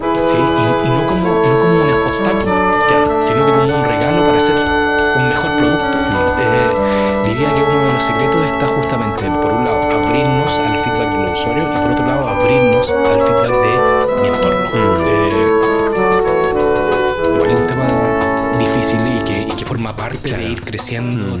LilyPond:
<<
  \new Staff \with { instrumentName = "oboe" } { \time 4/4 \tempo 4 = 98 b'2 cis''2 | d''4 e''4 fis''2~ | fis''2. e''4~ | e''2. fis''4~ |
fis''1 | g''4 fis''8 e''8 d''4 e''4~ | e''8 d''8 cis''4 d''8 cis''8 b'4~ | b'8 a'2.~ a'8 | }
  \new Staff \with { instrumentName = "horn" } { \time 4/4 gis'2 a'2~ | a'1~ | a'2 b'2 | a'1~ |
a'1 | b'4 cis''4 b'2 | a'8 gis'8 a'2~ a'8 gis'16 fis'16 | gis'4 e'2. | }
  \new Staff \with { instrumentName = "saxophone" } { \time 4/4 e'1 | d'4. cis'8 d'2~ | d'1 | cis'2. d'4~ |
d'1~ | d'4 cis'4 fis'4 b4 | e'2 fis'2 | e'8 b8 cis'2. | }
  \new Staff \with { instrumentName = "bassoon" } { \time 4/4 e2 a4. g8 | fis8 d8 a4 d2~ | d4 d'8 cis'8 b8 a8 g4 | a2. d4~ |
d2. d'4 | b4 ais4 b8 a8 gis8 fis8 | e4 a8 gis8 fis8 e8 d4 | e4 a,2. | }
>>